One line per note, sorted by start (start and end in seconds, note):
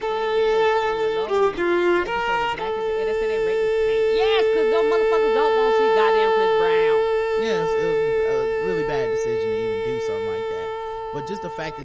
0.01 1.28 A4
1.28 1.53 G4
1.57 2.06 F4
2.06 2.57 A#4
2.59 11.82 A4